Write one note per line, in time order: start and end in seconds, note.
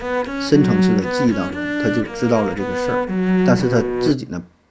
0.00 0.26 B3
0.26 0.51 C#4
0.52 1.03 F#3
1.03 1.28 B3
1.31 1.53 C#4
1.53 2.04 D4
2.06 2.57 A#3
2.58 3.08 B3
3.08 3.59 F#3
3.61 4.12 B2